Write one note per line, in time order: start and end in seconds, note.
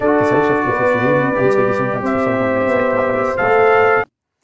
0.00 0.67 D4
0.00 1.34 F#4
0.00 0.67 A4
0.00 2.02 D5
0.67 1.36 B3
0.67 2.02 B4
1.34 2.02 G3
1.34 3.37 G4
2.02 2.66 C4
2.02 4.04 C5
2.02 3.36 E5
2.66 3.34 B3
3.36 4.04 A3
3.36 4.04 A4
3.36 4.04 F5